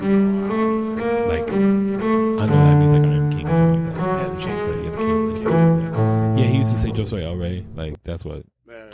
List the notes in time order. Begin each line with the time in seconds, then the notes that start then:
0.00 G3
0.48 A3
0.99 A#3
1.50 G3
2.00 A3
2.48 D3
3.47 E3
3.98 F#3
4.47 G#3
4.97 A3
5.49 E3
5.95 A2